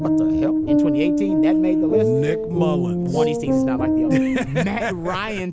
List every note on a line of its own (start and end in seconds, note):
0.00 0.62 D#4
0.66 1.28 D4
1.28 1.89 D#4
1.89 2.51 A3
2.54 3.14 F3
3.14 3.45 A#3
3.46 3.77 C4
3.78 4.07 D#4
4.07 4.38 C4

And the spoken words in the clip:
What the hell? In 2018 that made the list. Nick Mullens. One of these things is not like the other. Matt Ryan